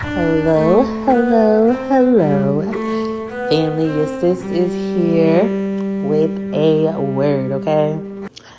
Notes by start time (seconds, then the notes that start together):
0.02 D4
0.54 A3
1.12 B3
1.68 C4
2.17 G3
2.74 A3
3.30 B3
3.84 C4
4.40 G3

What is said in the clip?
Hello, hello, hello. Family, your sis is here with a word, okay?